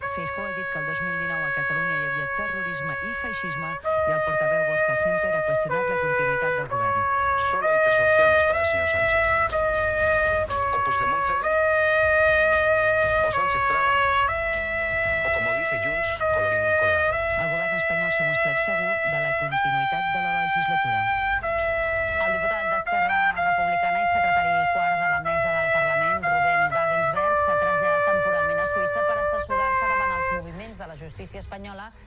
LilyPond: \new Staff \with { instrumentName = "trumpet" } { \time 4/4 \tempo 4 = 63 cis''1 | dis''2 b'4 cis''4 | dis''4 e''4 dis''4 cis''4 | dis''2 cis''4 e''4~ |
e''4 dis''4 e''2~ | e''8 g''2 e''4. | f''16 g''16 f''2 e''4 f''8 | e''8 d''2~ d''8 c''4 | }